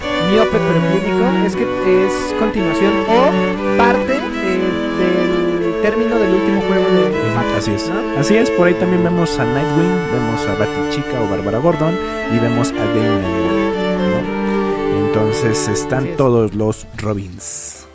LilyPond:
<<
  \new Staff \with { instrumentName = "violin" } { \time 4/4 \tempo 4 = 118 d''4 cis''2 b'4~ | b'4 cis''4 d''8 cis''8 b'4 | e''16 b'16 e''8 d''2 cis''4~ | cis''4 d''4 e''8 d''8 cis''4~ |
cis''2 fis''2~ | fis''2. e''4~ | e''4 d''4 cis''4 d''8 c''8 | ais'4 a'2. | }
  \new Staff \with { instrumentName = "violin" } { \time 4/4 cis''8 b'4. ais'4 fis'4~ | fis'8 gis'8 a'2 g'8. fis'16 | e'1 | a'2 b'4 a'4~ |
a'1~ | a'1~ | a'4 f'8 g'8 a'2~ | a'8 g'4. fis'2 | }
  \new Staff \with { instrumentName = "viola" } { \time 4/4 d'8 fis'8 g'8 cis'8 fis'8 e'8 d'4~ | d'4 e'4 d'2 | b2. a4 | e'4 fis'4 e'2~ |
e'2 d'2~ | d'1 | cis'4 d'4 e'4 d'4~ | d'1 | }
  \new Staff \with { instrumentName = "cello" } { \time 4/4 b4 e4 fis4 b,4 | b4 a8 g8 fis4 g4 | gis2. a4~ | a8 g8 fis4 gis4 a4~ |
a4 a,4 d2~ | d2. a4~ | a4 ais4 a8 g8 fis4 | g4 d2. | }
>>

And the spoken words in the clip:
miope pero clínico, es que es continuación o parte eh, del término del último juego de Ujú, Batman. Así es. ¿no? Así es, por ahí también vemos a Nightwing, vemos a Batichica o Bárbara Gordon y vemos a Damian Wayne, ¿no? Entonces están es. todos los Robins.